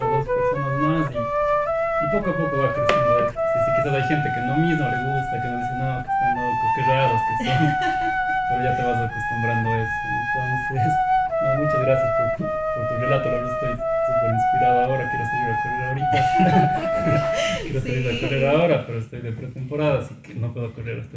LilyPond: \new Staff \with { instrumentName = "flute" } { \time 4/4 \tempo 4 = 109 a'8 b'8 cis''4 d''4 e''4 | cis''4 d''4 e''4 fis''4~ | fis''2. g''8 a''8~ | a''4. fis''2~ fis''8~ |
fis''8 gis''4 a''16 gis''4.~ gis''16 fis''8~ | fis''8 e''8 dis''8 e''4 dis''4.~ | dis''4 e''4 fis''4 gis''4~ | gis''4 fis''4. e''4. | }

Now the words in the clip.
a dos personas más y, y poco a poco va creciendo esto. Sí, sí, quizás hay gente que no mismo le gusta, que nos dice, no, que están locos, que raros que son, pero ya te vas acostumbrando a eso. Entonces, muchas gracias por tu, por tu relato, la verdad estoy súper inspirado ahora, quiero salir a correr ahorita. quiero salir a correr ahora, pero estoy de pretemporada, así que no puedo correr hasta